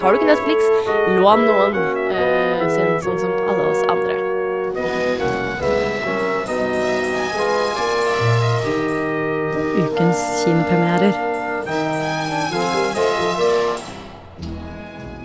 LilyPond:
<<
  \new Staff \with { instrumentName = "trumpet" } { \time 4/4 \tempo 4 = 139 cis''2 dis''4 e''4 | fis''8 e''8 dis''4 e''4 cis''4~ | cis''2. dis''4 | fis''4 e''2 dis''4~ |
dis''2 d''4. dis''8~ | dis''2. f''4~ | f''2. g''4~ | g''4 f''4 dis''4 d''4 | }
  \new Staff \with { instrumentName = "horn" } { \time 4/4 gis'4 a'2 b'4 | fis'2 gis'4 fis'4~ | fis'1~ | fis'4 b'4 ais'4 fis'4~ |
fis'4 b'4 ais'2~ | ais'1~ | ais'1~ | ais'4 a'8 ais'8 c''8 a'8 ais'4 | }
  \new Staff \with { instrumentName = "trombone" } { \time 4/4 e'2 fis'4 e'4 | cis'4 b2 ais4~ | ais2. b4 | cis'4 b4 cis'4 dis'4~ |
dis'4 f'2. | g'2. d'4~ | d'2. dis'4~ | dis'8 d'8 c'4 f'2 | }
  \new Staff \with { instrumentName = "tuba" } { \time 4/4 cis'8 b8 a4 gis8 fis8 gis4 | ais4 b4 e4 fis4~ | fis2. b4 | ais4 gis4 fis4 b4~ |
b4 gis4 ais4 ais,4 | dis2 dis'4 ais4~ | ais2. dis4~ | dis4 f8 g8 a8 f8 ais4 | }
>>